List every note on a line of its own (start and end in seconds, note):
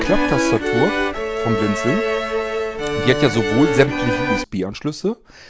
0.00 0.29 B3
0.00 0.32 D4
0.00 0.55 B4
0.00 0.58 G#5
0.29 0.57 C#4
0.29 0.60 E4
0.58 1.13 D4
0.58 0.86 F#4
0.58 0.85 A4
0.58 1.13 F#5
0.85 1.13 G4
0.85 1.13 B4
1.13 2.78 A3
1.13 3.33 A4
1.13 2.78 C#5
1.13 2.78 E5
2.78 3.33 D3
2.78 3.34 D5
2.78 3.88 F#5
3.34 4.44 D4
3.34 3.60 D4
3.34 3.89 A4
3.60 3.87 C#4
3.89 4.44 B3
3.89 4.44 B4
3.89 4.44 G5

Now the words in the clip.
Klapptastatur vom Blinzeln, die hat ja sowohl sämtliche USB-Anschlüsse,